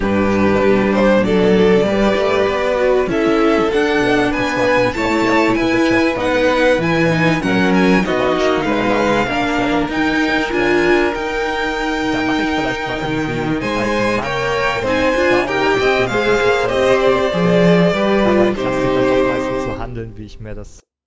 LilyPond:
<<
  \new Staff \with { instrumentName = "violin" } { \time 4/4 \tempo 4 = 97 b'4. c''8 d''2~ | d''4 e''4 fis''4 gis''4 | a''4 gis''4 fis''4 gis''4 | fis''8 gis''8 dis''4 f''2 |
g''4 gis''4 g''2~ | g''2 gis''4 g''4 | gis''4 g''4 f''4 dis''8 d''8~ | d''2 c''2 | }
  \new Staff \with { instrumentName = "violin" } { \time 4/4 g'2 a'4 b'4~ | b'4 a'2 b'4 | cis''4 b'2. | ais'4 fis'4 b'4 ais'4~ |
ais'1~ | ais'2 c''4 cis''4 | c''4 ais'8 dis''8 c''2~ | c''4 b'4 g'2 | }
  \new Staff \with { instrumentName = "viola" } { \time 4/4 d'2. g'4~ | g'8 fis'8 e'4 d'2 | e'2 dis'4 e'8 dis'8 | cis'4 dis'2 d'4 |
dis'4 f'4 dis'2~ | dis'2. ais'4 | dis'8 f'8 g'4 gis'4 g'4 | gis'4 g'8 f'8 dis'2 | }
  \new Staff \with { instrumentName = "cello" } { \time 4/4 g,4 g4 fis4 g8 a8 | b4 cis'4 d'4 b4 | a4 e'4 b4 e4 | fis4 b8 ais8 gis4 ais4 |
dis'4 d'4 dis'2~ | dis'4 dis4 gis4 ais4 | c'8 d'8 dis'8 c'8 gis8 ais8 c'4 | f4 g4 c2 | }
>>